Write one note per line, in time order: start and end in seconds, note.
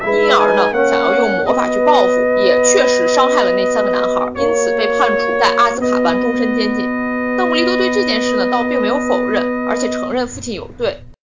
0.00 0.71 G#3
0.00 0.38 E4
0.00 0.73 B4
0.00 0.36 E5
0.38 0.73 D#4
0.38 0.73 G#5
0.71 1.43 A#3
0.71 1.45 C#4
0.71 1.45 C#5
0.71 1.45 F#5
1.45 4.36 B3
1.45 10.13 F#4
1.45 4.34 B4
1.45 4.34 D#5
4.34 5.79 A#3
4.34 5.78 C#5
4.34 5.79 C#5
5.79 10.13 B3
5.79 10.13 B4
5.79 10.14 D#5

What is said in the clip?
因而呢，想要用魔法去报复，也确实伤害了那三个男孩，因此被判处在阿兹卡班终身监禁。邓布利多对这件事呢，倒并没有否认，而且承认父亲有罪，